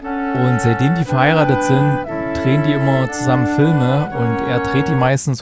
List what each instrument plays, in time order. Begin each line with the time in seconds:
0.00 clarinet C#4, bassoon C#4, oboe A4, flute F#5
1.04 bassoon B3, clarinet D4, oboe B4, flute G5
2.03 bassoon C#4, clarinet E4, oboe A4, flute E5
3.06 clarinet D4, bassoon D4, flute F#5
3.58 oboe B4
4.10 bassoon A#3, clarinet C#4, oboe C#5